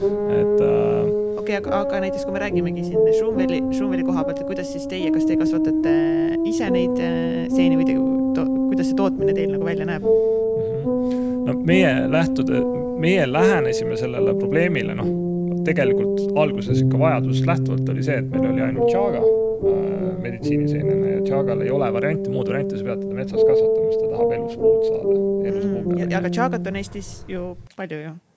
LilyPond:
\new Staff \with { instrumentName = "tuba" } { \time 4/4 \tempo 4 = 72 gis2 cis'4 f8 a8 | c'4 cis'4 dis'4 e'4 | b4 c'2 g4 | a4 b4 c'4 b4 |
a4 g4 f4 g4 | c2 c'8 ais8 a8 g8 | fis8 d8 g2. | a4 ais8 a8 g4 f4 | }